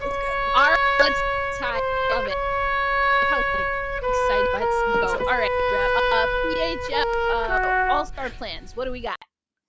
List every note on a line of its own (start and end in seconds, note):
0.00 1.73 C#5
1.73 2.29 C5
2.29 4.02 C#5
4.02 4.59 B4
4.59 5.17 A#4
5.18 6.91 B4
6.91 7.48 A#4
7.48 8.06 F#4